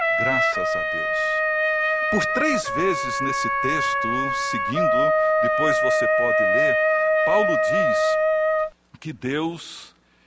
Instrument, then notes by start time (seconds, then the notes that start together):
trumpet
0.00 E5
0.53 D#5
2.64 C#5
4.74 D#5